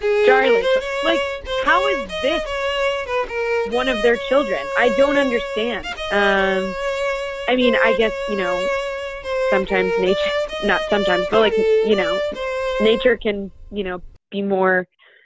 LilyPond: \new Staff \with { instrumentName = "violin" } { \time 4/4 \tempo 4 = 146 gis'4 ais'8 c''8 cis''4. c''8 | cis''4 dis''4 cis''4. b'8 | ais'4 dis''4 cis''2~ | cis''2~ cis''16 f''16 dis''4 cis''8~ |
cis''2~ cis''8 c''4 cis''8~ | cis''2~ cis''8 c''4 ais'8~ | ais'8 d''4 dis''4 d''4 c''16 ais'16 | a'4 d''4 c''2 | }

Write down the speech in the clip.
Charlie. Like how is this one of their children? I don't understand. Um I mean, I guess, you know, sometimes nature not sometimes, but like, you know, nature can, you know, be more